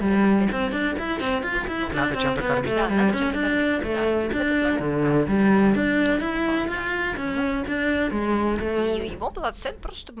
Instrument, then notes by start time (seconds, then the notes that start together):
cello
0.00 G3
0.52 C4
0.71 D4
0.98 E4
1.20 C4
1.42 F4
1.67 E4
1.93 D4
2.14 C4
2.40 B3
2.65 A3
2.89 G3
3.13 C#4
3.34 D4
3.82 A3
4.32 D4
4.79 D3
5.27 G3
5.75 D4
6.20 E4
6.67 F4
7.16 C#4
7.67 D4
8.11 G#3
8.59 A3